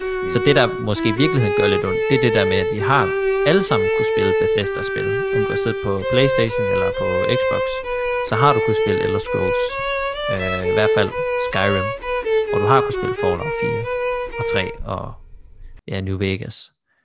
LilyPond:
\new Staff \with { instrumentName = "violin" } { \time 4/4 \tempo 4 = 130 fis'2 e'8 fis'8 gis'4 | a'2 g'2 | a'2 g'2~ | g'4 c''4 b'4 c''4~ |
c''4 b'4 a'2 | b'4 cis''4 d''8 e''8 a'4 | b'4 cis''4 b'8 a'8 gis'4 | fis'8 gis'8 ais'4 b'4 ais'4 | }